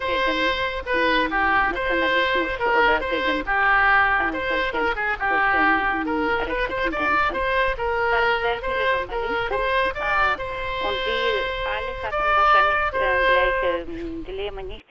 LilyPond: \new Staff \with { instrumentName = "oboe" } { \time 4/4 \tempo 4 = 139 c''2 b'4 g'4 | c''2 ais'4 c''4 | g'2 c''4 ais'8 gis'8 | g'2 ais'4 b'8 c''8 |
d''4 c''4 ais'2 | c''4 ais'4 c''4 d''4 | c''1 | d''2 c''2 | }